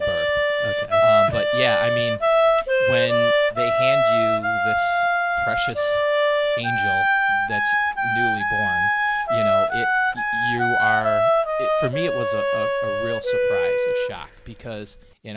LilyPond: \new Staff \with { instrumentName = "clarinet" } { \time 4/4 \tempo 4 = 136 d''2 e''4 d''4~ | d''4 e''4 c''4 d''4 | e''2 f''2~ | f''4 d''2 g''4~ |
g''4 gis''4 g''4 gis''4~ | gis''4 e''4 fis''4 gis''4 | fis''4 e''4 dis''4 cis''4~ | cis''2 b'2 | }